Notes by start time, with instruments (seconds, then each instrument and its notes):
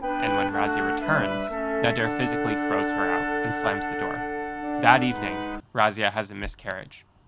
0.00 bassoon B3, clarinet D4, oboe B4, flute G5
0.51 bassoon A3, oboe F#4, flute F#5
1.00 bassoon G3, oboe B4, flute E5
1.48 bassoon A3, clarinet C#4, oboe A4
1.97 bassoon D3, clarinet D4, flute F#5
4.60 bassoon D4
5.08 bassoon G#3, clarinet D#4, oboe B4